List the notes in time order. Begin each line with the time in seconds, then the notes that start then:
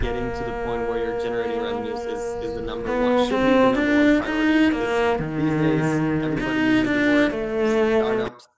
0.02 A#3
2.86 B3
3.30 C4
3.75 D4
4.25 D#4
4.72 A#3
5.19 D#3
6.40 D#4
6.85 D4
7.31 A3